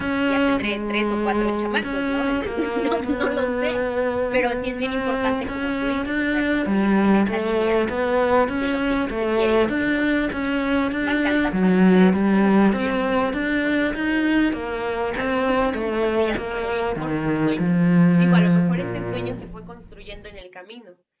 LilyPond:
\new Staff \with { instrumentName = "cello" } { \time 4/4 \tempo 4 = 99 cis'4 gis2 cis'4 | ais4 b2. | c'4 cis'4 d'4 g4 | a4 b4 cis'4 a4 |
d'4 cis'4 d'4 fis4 | g4 c'4 d'4 dis'4 | ais4 c'4 a4 ais4 | dis4 f2 ais,4 | }